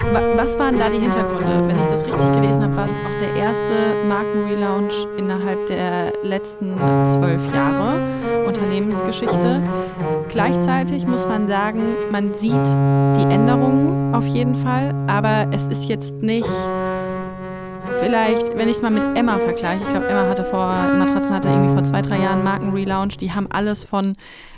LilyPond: \new Staff \with { instrumentName = "double bass" } { \time 4/4 \tempo 4 = 84 ais4 gis8 fis8 f8 dis8 cis4 | gis1~ | gis4. cis4 cis'8 c'8 ais8 | gis8 fis8 f8 fis8 dis8 f4 fis8~ |
fis8 gis4 cis2~ cis8~ | cis2. fis4~ | fis4 b8 ais8 gis8 cis'8 ais8 dis'16 cis'16 | b4 cis'4 cis4 fis4 | }